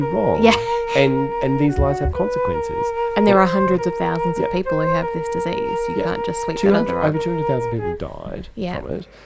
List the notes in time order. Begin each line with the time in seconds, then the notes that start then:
0.00 A#4
1.67 F#4
2.13 B4
2.53 A#4
3.34 C5
3.77 A#4
4.65 C5
5.01 A#4
6.67 B4
7.13 A#4
7.77 G#4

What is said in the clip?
wrong, Yeah. and and these lies have consequences. And there are hundreds of thousands Yeah. of people who have this disease. You Yeah. can't just sweep that under 200, over 200,000 people died Yeah. from it.